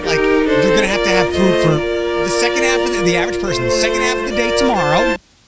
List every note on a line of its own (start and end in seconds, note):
0.00 0.86 D#4
0.00 0.45 D#4
0.00 0.46 G4
0.00 0.47 A#4
0.45 0.66 D4
0.45 0.88 A4
0.45 0.86 C5
0.67 0.89 C4
0.86 1.33 A#3
0.86 4.98 F4
0.86 1.33 A#4
0.86 1.29 D5
1.30 1.76 A3
1.30 1.75 C5
1.30 1.70 D#5
1.70 3.45 A#3
1.70 3.46 A#4
1.70 3.42 D5
3.45 4.30 A3
3.45 4.30 C5
3.45 4.32 C5
4.30 4.73 A#3
4.30 4.74 A#4
4.30 4.73 D5
4.74 5.16 F4
4.74 5.16 C5
4.74 5.16 A5
4.98 5.16 E4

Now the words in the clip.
Like you're gonna have to have food for the second half of the, the average person, second half of the day tomorrow,